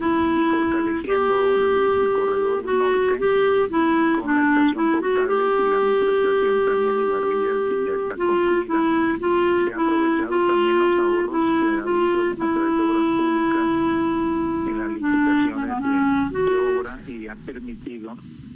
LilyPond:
\new Staff \with { instrumentName = "clarinet" } { \time 4/4 \tempo 4 = 114 e'2 g'2~ | g'4 fis'4 g'4 e'4 | d'4 e'8 fis'8 g'2~ | g'2.~ g'8 f'8~ |
f'8 e'4 f'4 e'4 f'8~ | f'4. e'4 f'4 e'8~ | e'1~ | e'8 d'4 cis'16 b16 cis'4 fis'4 | }